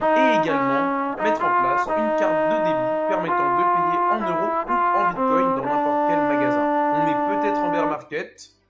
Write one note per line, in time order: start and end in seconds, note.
0.00 0.47 D#4
0.47 1.17 C#4
1.18 1.40 D#4
1.40 1.86 F4
1.88 3.27 D#4
3.27 4.20 F4
4.20 4.66 E4
4.67 5.14 F4
5.15 5.62 C4
5.63 7.95 D4